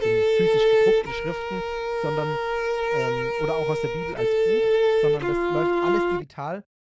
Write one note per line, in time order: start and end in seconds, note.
0.00 1.03 A4
1.05 4.15 A#4
4.17 5.20 A4
5.21 6.22 F4